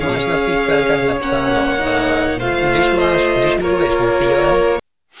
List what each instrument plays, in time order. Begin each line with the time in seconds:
0.00 cello C#4, viola G#4, violin C#5 F5
1.21 cello A#3, viola C#4, violin F#5
1.78 viola D#4
2.38 cello A3, viola F4, violin C5 F5
2.98 violin D#5
3.60 cello A#3, violin A#4 C#5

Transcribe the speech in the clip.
mm-hmm. máš na svých stránkách napsáno, eh, když máš, když miluješ motýle,